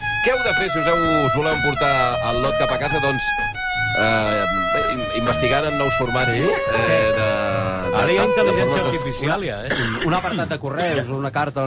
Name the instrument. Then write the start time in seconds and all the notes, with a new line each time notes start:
violin
0.00 G#5
0.32 F#5
0.67 E5
1.41 F#5
1.75 E5
2.11 D#5
2.82 G#5
3.54 F#5
4.24 E5
4.96 D#5
5.69 E5
6.05 F#5
6.38 C#5
7.81 B4